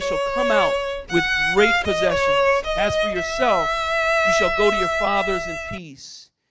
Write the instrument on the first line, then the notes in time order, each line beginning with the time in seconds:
violin
0.00 C#5
1.09 F#5
1.57 F5
1.84 D#5
2.10 C#5
2.64 D#5
3.15 E5